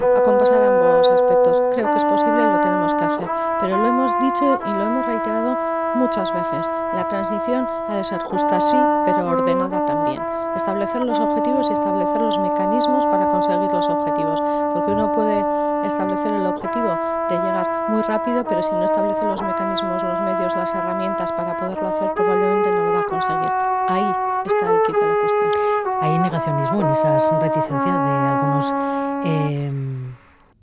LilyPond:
\new Staff \with { instrumentName = "trombone" } { \time 4/4 \tempo 4 = 65 b2 d'4. e'8 | f'4 e'2.~ | e'4 d'4 c'8 d'8 e'4 | d'1~ |
d'2 e'2 | dis'4 e'2~ e'8 dis'8 | gis'4 fis'4. gis'16 a'16 gis'4 | fis'8 e'8 dis'4 cis'2 | }